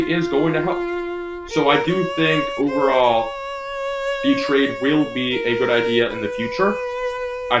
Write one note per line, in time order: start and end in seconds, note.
0.00 1.49 F4
1.49 1.87 A#4
1.87 2.63 C#5
2.67 3.03 C5
3.03 5.30 C#5
5.30 6.06 A#4
6.09 7.60 B4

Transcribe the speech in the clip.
is going to help. So I do think overall the trade will be a good idea in the future. I